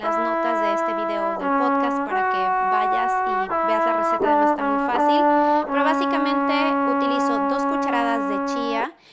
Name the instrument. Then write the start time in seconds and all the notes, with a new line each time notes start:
trombone
0.03 E4
1.40 C#4
2.10 F#4
3.50 E4
4.23 D4
4.57 C#4
4.96 D4
5.67 C#4